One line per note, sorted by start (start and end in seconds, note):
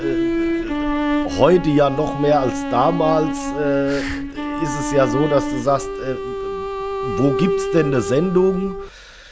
0.00 0.65 E4
0.68 1.28 D4
1.28 4.34 C#4
4.35 5.65 D4
5.65 8.88 G4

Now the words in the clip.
äh, heute ja noch mehr als damals äh, ist es ja so, dass du sagst, äh, wo gibt's denn eine Sendung,